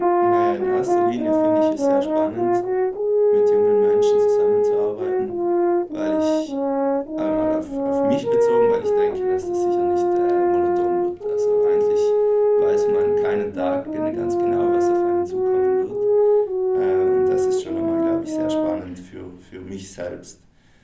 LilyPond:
\new Staff \with { instrumentName = "horn" } { \time 4/4 \tempo 4 = 102 f'4 fis'8 f'8 dis'4 cis'8 dis'8 | f'8 fis'8 gis'2.~ | gis'8 fis'8 f'4 dis'4 cis'4 | dis'4 cis'4 ais'4 gis'8 fis'8 |
f'2. gis'4~ | gis'2. cis'8 dis'8 | f'2 fis'4 gis'4 | fis'2 e'4 dis'4 | }